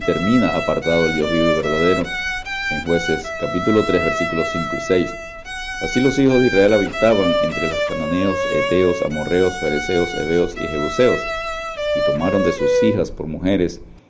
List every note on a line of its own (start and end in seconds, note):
0.00 0.81 E5
0.81 1.21 F#5
1.21 1.62 D5
1.63 2.03 E5
2.04 2.44 F#5
2.44 2.85 G5
2.86 3.23 F#5
3.23 5.44 E5
5.44 6.25 F#5
6.29 6.67 G5
6.67 6.88 F#5
6.92 7.10 E5
7.10 7.50 D5
7.51 7.71 E5
7.71 7.88 D5
7.88 9.10 C#5
9.10 10.52 F#5
10.56 11.76 E5
11.76 12.17 D5
12.20 12.58 C#5
12.58 12.98 B4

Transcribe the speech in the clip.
termina apartado del Dios vivo y verdadero en jueces capítulo 3 versículos 5 y 6. Así los hijos de Israel habitaban entre los cananeos, eteos, amorreos, fereceos, heveos y jebuseos y tomaron de sus hijas por mujeres,